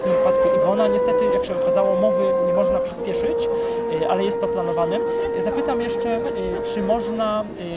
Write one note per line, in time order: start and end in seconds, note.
0.00 0.73 C5
0.73 1.46 B4
1.47 2.93 C5
2.97 7.33 A#4